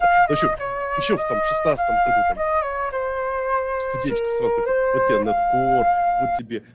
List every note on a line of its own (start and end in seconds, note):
0.00 0.27 F5
0.27 0.56 D#5
0.59 1.16 C#5
1.16 1.74 D#5
1.76 2.35 F5
2.36 2.61 D#5
2.61 2.90 C#5
2.91 4.08 C5
4.08 4.65 A#4
4.65 5.24 C5
5.24 6.39 F5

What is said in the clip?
да. В общем, еще в там 16 году там студентику сразу такой, вот тебе Netcore, вот тебе